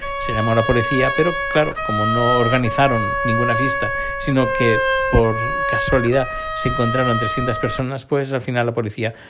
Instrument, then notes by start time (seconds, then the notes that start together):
oboe
0.00 C#5
1.75 D#5
2.63 C#5
4.35 C5
5.22 C#5
6.11 D#5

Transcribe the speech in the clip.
Se llamó la policía, pero claro, como no organizaron ninguna fiesta, sino que por casualidad se encontraron 300 personas, pues al final la policía